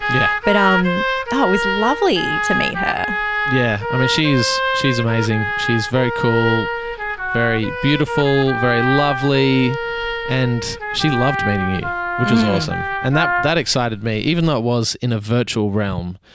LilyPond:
\new Staff \with { instrumentName = "oboe" } { \time 4/4 \tempo 4 = 142 gis'4 ais'4 c''4 ais'4~ | ais'4 gis'4. g'8 gis'4~ | gis'4 ais'4 c''2 | ais'8 gis'4. ais'2~ |
ais'8 gis'8 fis'4 b'4 ais'8 gis'8 | g'2 ais'2~ | ais'4. gis'8 g'2 | f'2 g'4 f'4 | }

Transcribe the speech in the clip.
Yeah. But um, oh, it was lovely to meet her. Yeah. I mean she's she's amazing. She's very cool, very beautiful, very lovely, and she loved meeting you, which was Mm. awesome. And that that excited me, even though it was in a virtual realm.